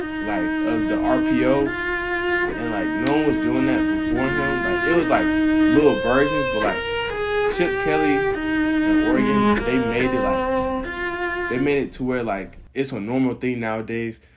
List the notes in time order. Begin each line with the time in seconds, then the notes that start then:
0.00 D#4
1.66 F4
2.52 D#4
4.16 F4
5.01 D#4
5.81 C5
6.68 A#4
7.09 G#4
7.52 G4
8.34 D#4
9.15 G#3
9.58 A#3
10.02 C4
10.84 F4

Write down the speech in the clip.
like of the RPO, and like no one was doing that before him. Like it was like little versions, but like Chip Kelly and Oregon, they made it like they made it to where like it's a normal thing nowadays.